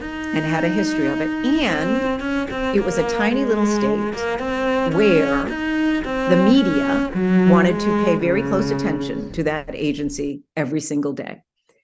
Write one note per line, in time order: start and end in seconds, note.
0.00 1.64 D#4
1.67 2.20 C4
2.20 2.47 C#4
2.50 2.77 C4
2.78 3.31 A#3
3.31 4.13 G#3
4.13 4.38 A#3
4.38 4.92 C4
4.92 5.46 C#4
5.48 6.03 D#4
6.04 6.55 C4
6.55 7.10 C#4
7.14 7.67 F#3
7.67 8.20 G#3
8.20 9.29 C#3